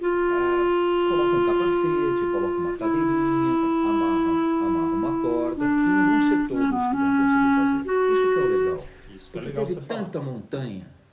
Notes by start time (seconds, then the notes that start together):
0.00 F4
2.79 E4
5.56 D4
6.49 C#4
6.71 B3
6.92 C#4
7.84 F#4